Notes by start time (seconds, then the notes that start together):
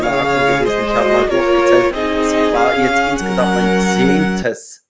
0.00 C#3 G#4 C#5 F5
0.64 G#3 C5 D#5
0.99 F#4
1.28 A#3 F4 A#4 C#5
1.90 C4 D#4 G#4 D#5
2.54 C#4 F5
3.15 F#3 A#4 F#5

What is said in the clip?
Lagern gewesen. Ich habe mal durchgezählt, es war jetzt insgesamt mein zehntes